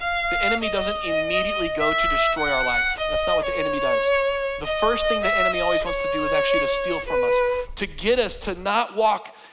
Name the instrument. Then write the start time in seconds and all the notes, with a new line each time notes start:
violin
0.00 F5
0.60 D#5
1.79 E5
2.36 F#5
2.97 D#5
3.42 C#5
4.64 D#5
5.23 E5
5.52 D#5
5.86 C#5
7.06 B4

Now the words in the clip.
The enemy doesn't immediately go to destroy our life. That's not what the enemy does. The first thing the enemy always wants to do is actually to steal from us, to get us to not walk